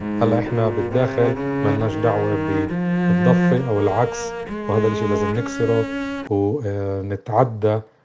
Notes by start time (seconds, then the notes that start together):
0.00 G#2
0.48 A#2
0.91 C3
1.36 C#3
1.79 D#3
2.69 F3
3.57 A#3
4.48 G#3
5.35 C#4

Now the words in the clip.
هلأ إحنا بالداخل ملناش دعوة بالضفة أو العكس وهذا الإشي لازم نكسره ونتعدى